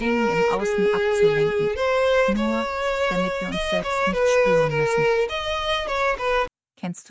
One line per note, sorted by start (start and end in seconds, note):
0.00 0.59 A#4
0.59 1.75 G#4
1.75 2.34 C5
2.36 3.52 C#5
3.52 3.81 D#5
3.83 4.13 C#5
4.13 4.69 B4
4.69 5.28 A#4
5.29 5.87 D#5
5.87 6.16 C#5
6.18 6.47 B4